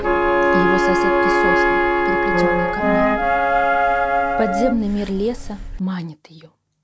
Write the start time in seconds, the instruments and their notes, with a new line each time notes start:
0.00 bassoon C#3, clarinet F4, oboe G#4, flute C#5
2.32 bassoon F3
2.77 bassoon G#3, clarinet C4, flute D#5
3.16 bassoon C#4, clarinet C#4, flute F5